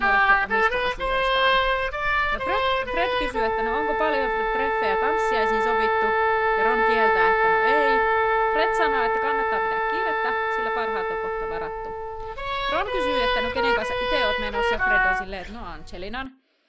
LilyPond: \new Staff \with { instrumentName = "oboe" } { \time 4/4 \tempo 4 = 126 g'4 a'8 b'8 c''2 | d''4 c''4 b'4 a'4~ | a'1~ | a'1~ |
a'1~ | a'1~ | a'2 cis''4 b'4~ | b'8 ais'8 b'4. ais'8 fis'4 | }